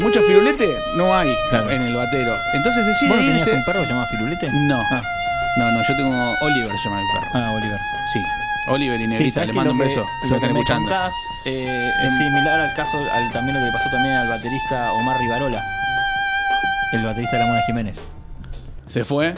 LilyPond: \new Staff \with { instrumentName = "violin" } { \time 4/4 \tempo 4 = 108 gis'4 dis''2 f''4~ | f''1 | gis''4 f''2 fis''4 | ais''4 gis''2.~ |
gis''4 ais''2.~ | ais''4 g''2 a''4 | g''2 a''2 | g''2. f''4 | }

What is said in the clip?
Mucho firulete no hay Claro. en el batero. Entonces decide ¿Vos no tenías irse. un perro que se llamaba Firulete? No. Ah. No, no, yo tengo Oliver, se llama mi perro. Ah, Oliver. Sí. Oliver y Sí, Negrita, ¿sabés le mando lo un que- beso. Lo Si me que están me escuchando. contás eh, es Em, similar al caso, al, también lo que le pasó también al baterista Omar Rivarola, el baterista de la Mona Jiménez. ¿Se fue?